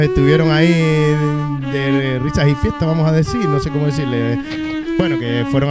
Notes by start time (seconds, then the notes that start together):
0.02 F#4
0.41 E4
0.79 D4
1.62 C#4
2.02 D4
3.25 G4
3.66 C#4
4.43 D#4
4.85 E4
5.23 C#4